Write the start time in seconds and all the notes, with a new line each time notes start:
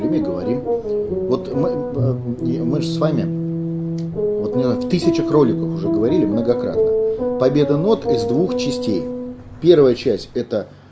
0.00 D#4
0.20 C#4
0.41 B3
0.65 A#3
0.83 G#3
1.09 F#3
1.53 B3
1.97 B2
2.37 E3
4.14 G#3
4.52 B3
5.01 E4
5.41 E3
5.83 E4
6.08 D#4
6.30 C#4
6.49 B3
6.74 A3
7.18 B3
7.58 C#4
8.04 A#3
8.46 B3